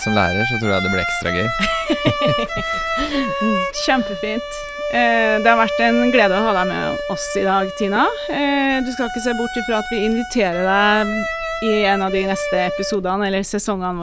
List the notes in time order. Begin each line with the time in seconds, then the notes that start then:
0.00 G5
0.61 F5
1.24 E5
1.85 D5
2.48 E5
3.10 C#5
3.73 D5
8.69 F#5
10.51 E5
12.07 D5